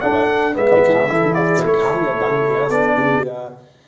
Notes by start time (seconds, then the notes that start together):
0.00 D4 A4 F#5
0.53 G#3 B3 B4 E5
1.07 E3 E4 A4
1.34 G#4 D5
1.61 A3 A4 C#5
2.69 B3 D4 D5
2.98 G#4